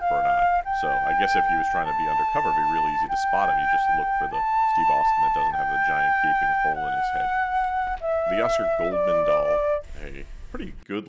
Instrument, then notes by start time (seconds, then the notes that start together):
flute
0.00 F5
0.64 G5
1.84 A5
3.08 G5
4.30 A5
5.52 G5
6.74 F#5
8.00 E5
8.91 D5